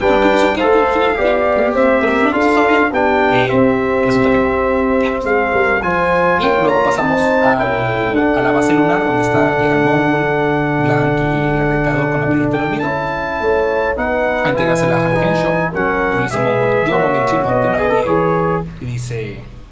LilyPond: <<
  \new Staff \with { instrumentName = "trumpet" } { \time 4/4 \tempo 4 = 103 g''4 f''2 e''4 | f''4 g''4 e''2~ | e''4 f''4 gis''4 g''8 ais''8 | a''4 g''4 fis''2~ |
fis''1~ | fis''4. g''8 a''2 | fis''4 gis''2 fis''4 | e''2 dis''4 cis''4 | }
  \new Staff \with { instrumentName = "horn" } { \time 4/4 b'4 c''4 d''4 c''8 ais'8 | a'4 g'2.~ | g'4 gis'8 ais'8 c''4 cis''4 | c''4 ais'8 a'2~ a'8~ |
a'1~ | a'2. cis''4 | b'2. ais'4 | b'4 cis''4. b'4. | }
  \new Staff \with { instrumentName = "trombone" } { \time 4/4 d'4 a'4 g'2 | f'4 d'4 c'2~ | c'2 f'2 | dis'4 e'4 d'2~ |
d'1~ | d'2 e'2 | dis'4 e'4 dis'4 cis'4 | gis'4 fis'4. gis'16 a'16 gis'4 | }
  \new Staff \with { instrumentName = "tuba" } { \time 4/4 g4 a4 b4 c'4 | d'4 b4 c'2~ | c'4 gis8 g8 f4 ais4 | c'4 cis'4 d'2 |
d1~ | d4 d'4 cis'4 a4 | b4 e2 fis4 | gis4 ais4 b4 e4 | }
>>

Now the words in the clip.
¿Pero qué pasó? ¿Qué? ¿Qué? ¿Qué? ¿Qué? Pero me dijeron que todo estaba bien. Eh, resulta que no. Diablos. Y luego pasamos al- a la base lunar donde está, llegan Mongul, Blank y el erradicador con la piedrita del olvido. A entregársela a Han Henshaw. Pero le dice Mongul, yo no me inclino ante nadie. Y dice,